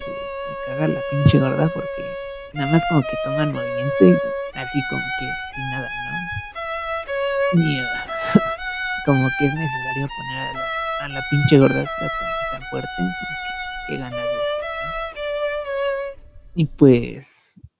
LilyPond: \new Staff \with { instrumentName = "violin" } { \time 4/4 \tempo 4 = 119 cis''1~ | cis''4 f''4 dis''4 cis''4~ | cis''4 fis''2 gis''4~ | gis''4 e''4 cis''4 fis''4 |
e''4 fis''4 g''4 a''4 | ais''4 e''4 fis''4 g''8 e''8~ | e''4 fis''2. | d''4 e''4 d''4 cis''4 | }